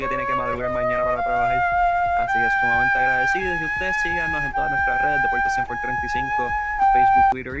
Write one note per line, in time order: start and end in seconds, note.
0.00 0.57 C#5
0.59 1.16 D#5
1.16 2.27 F5
2.27 3.38 G5
3.38 4.51 G#5
4.52 5.66 G5
5.67 6.79 G#5
6.79 7.32 G5